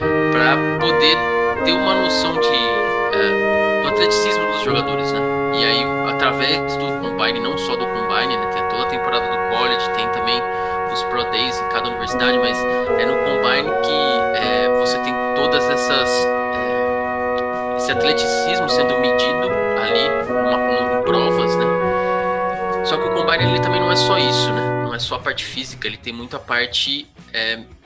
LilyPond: <<
  \new Staff \with { instrumentName = "trumpet" } { \time 4/4 \tempo 4 = 77 dis''4 d''4 c''4 d''4 | dis''4 c''4 f''2~ | f''4 cis''2.~ | cis''2.~ cis''8 dis''8~ |
dis''8 e''4 fis''4 dis''4.~ | dis''2. fis''4 | dis''4 e''4 dis''4 cis''4~ | cis''2 b'2 | }
  \new Staff \with { instrumentName = "horn" } { \time 4/4 ais'2~ ais'8 a'8 ais'4~ | ais'4 gis'2.~ | gis'4 ais'2.~ | ais'2.~ ais'8 b'8~ |
b'4. cis''4 b'4.~ | b'2. cis''4 | b'4. cis''8 dis''8 b'4.~ | b'4 ais'4 fis'2 | }
  \new Staff \with { instrumentName = "trombone" } { \time 4/4 g'4 f'4 dis'4 f'4 | dis'2 cis'2~ | cis'2 fis'2~ | fis'1~ |
fis'8 gis'4 fis'2~ fis'8~ | fis'1~ | fis'4 gis'4 fis'4 gis'4 | fis'4. e'8 d'2 | }
  \new Staff \with { instrumentName = "tuba" } { \time 4/4 dis4 ais4 c'4 ais8 gis8 | g4 gis4 cis2~ | cis4 fis2.~ | fis2.~ fis8 b8~ |
b8 ais8 gis8 ais4 b4.~ | b2. ais4 | b4 gis8 ais8 b4 f4 | fis2 b,2 | }
>>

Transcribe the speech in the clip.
para poder ter uma noção de, é, do atleticismo dos jogadores, né? E aí, através do Combine, não só do Combine, né? Tem toda a temporada do college, tem também os Pro Days em cada universidade, mas é no Combine que é, você tem todas essas. É, esse atleticismo sendo medido ali numa, em provas, né? Só que o Combine ele também não é só isso, né? Não é só a parte física, ele tem muita parte é,